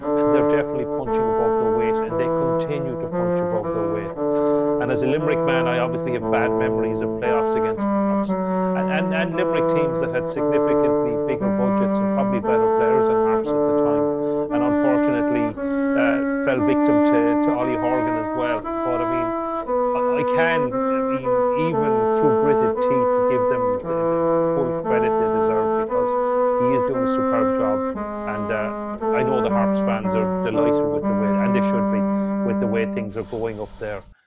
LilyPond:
\new Staff \with { instrumentName = "bassoon" } { \time 4/4 \tempo 4 = 58 d4 a4 e4 f8 e8 | d4 e4 a,4 a8 g8 | fis4 e4 d4 g4 | a4 d4 d'4 cis'4 |
d'4 dis'4 e'4 b4 | c'8 b8 a4 b4 e4 | a4 b4 c'4 gis4 | a8 g8 fis8 d8 g2 | }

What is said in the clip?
They're definitely punching above their weight, and they continue to punch above their weight. And as a Limerick man, I obviously have bad memories of playoffs against Harps and, and, and Limerick teams that had significantly bigger budgets and probably better players than Harps at the time. And unfortunately, uh, fell victim to, to Ollie Horgan as well. But I mean, I, can, I mean, even through gritted teeth, give them the, the, full credit they deserve because he is doing a superb job. And uh, I know the Harps fans are delighted with the way, and they should be, with the way things are going up there.